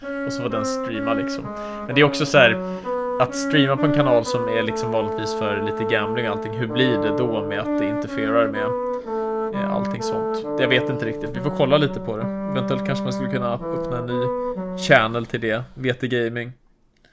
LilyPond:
\new Staff \with { instrumentName = "bassoon" } { \time 4/4 \tempo 4 = 128 cis'4 c'4 cis'4 gis4 | cis4 fis4 b4 cis'4 | d'4 b4 a2~ | a2~ a16 d4.~ d16~ |
d16 d'4 cis'4 b4 a8.~ | a16 g4 a4 d4.~ d16~ | d16 fis4.~ fis16 g2~ | g4 e4 b4 fis4 | }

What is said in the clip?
Och så får den streama liksom. Men det är också så här. Att streama på en kanal som är liksom vanligtvis för lite gambling och allting. Hur blir det då med att det interferar med eh, allting sånt? Jag vet inte riktigt. Vi får kolla lite på det. Eventuellt kanske man skulle kunna öppna en ny channel till det. VT Gaming.